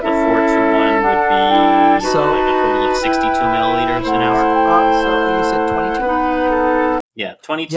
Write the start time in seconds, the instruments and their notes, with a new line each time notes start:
0.00 bassoon C#4, clarinet E4, oboe A4, flute E5
1.00 clarinet D4, bassoon D4, flute F#5
1.49 clarinet E4, flute G5
1.98 bassoon D#4, clarinet F#4, oboe B4, flute A5
3.01 bassoon E4, clarinet E4, flute G5
4.02 bassoon A3, oboe C5, flute F#5
4.53 flute G5
5.01 flute F#5
5.99 bassoon B3, clarinet D#4, oboe B4
6.50 oboe A4